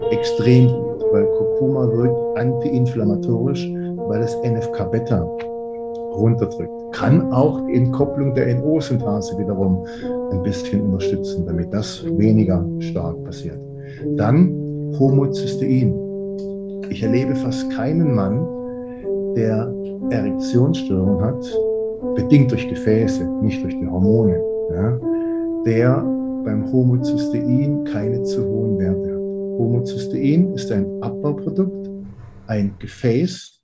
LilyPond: \new Staff \with { instrumentName = "tuba" } { \time 4/4 \tempo 4 = 60 ais4 a4 ais4 f4 | ais2. c'4 | cis'4 ais4 b4 g8 fis8 | e4 cis4 d4 g4~ |
g4 c'4 b4 g4 | c'4 b8 a8 b4 c'4 | a4 e'4 c'4 d'4 | g1 | }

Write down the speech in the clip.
extrem gut, weil Kurkuma wirkt antiinflammatorisch, weil es NFK-Beta runterdrückt. Kann auch die Entkopplung der NO-Synthase wiederum ein bisschen unterstützen, damit das weniger stark passiert. Dann Homozystein. Ich erlebe fast keinen Mann, der Erektionsstörungen hat, bedingt durch Gefäße, nicht durch die Hormone, ja, der beim Homozystein keine zu hohen Werte hat. Homozystein ist ein Abbauprodukt, ein Gefäß,